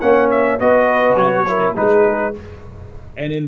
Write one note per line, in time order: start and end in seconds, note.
0.00 0.59 A#3
0.00 0.59 C#4
0.00 0.58 C#5
0.00 0.29 F#5
0.30 0.59 E5
0.58 1.15 B3
0.58 1.46 F#4
0.58 1.44 B4
0.58 1.16 D#5
1.15 1.73 F#3
1.15 1.73 C#5
1.47 1.75 E4
1.47 1.74 A#4
1.74 2.34 G#3
1.74 2.33 D#4
1.74 2.32 G#4
1.74 2.34 B4